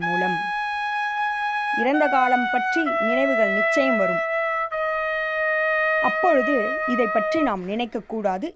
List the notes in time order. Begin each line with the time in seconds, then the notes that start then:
0.00 G#5
1.92 F#5
2.85 E5
4.71 D#5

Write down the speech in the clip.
மூலம். இறந்த காலம் பற்றி நினைவுகள் நிச்சயம் வரும். அப்பொழுது இதை பற்றி நாம் நினைக்கக்கூடாது.